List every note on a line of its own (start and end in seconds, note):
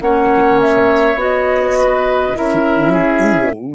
0.00 1.15 A#3
0.00 1.17 C#4
0.00 1.78 C#5
0.00 0.60 F#5
0.60 1.19 E5
1.15 2.32 B3
1.15 2.34 F#4
1.15 2.37 D#5
1.78 2.37 B4
2.34 3.53 C#4
2.34 3.52 E4
2.34 2.92 A#4
2.34 3.53 E5
2.92 3.51 G#4